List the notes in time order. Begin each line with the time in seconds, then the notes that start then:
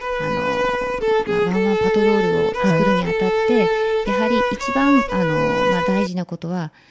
0.00 B4
1.00 A4
1.26 G#4
1.53 A4
2.53 B4
3.05 A4
4.05 B4
4.59 C#5
5.08 B4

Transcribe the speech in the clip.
あのまあ、ワンワンパトロールを作るにあたって、はい、やはり一番あの、まあ、大事なことは